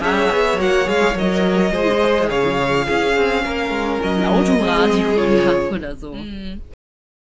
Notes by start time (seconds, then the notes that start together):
0.00 C#4 G#4 C#5 E5
0.30 B3
0.56 A#3 F#4 F#5
0.84 G#3 G#4 F5
1.14 F#3 A#4 D#5
1.71 G#3 G#4 C5
2.29 C#3 C#5 F5
2.85 C#4 G#4
3.16 C4
3.44 A#3 A#4
3.69 G#3
4.02 F#3 D#5
4.57 G#3 C4 G#4
5.15 C#3 F4 C#5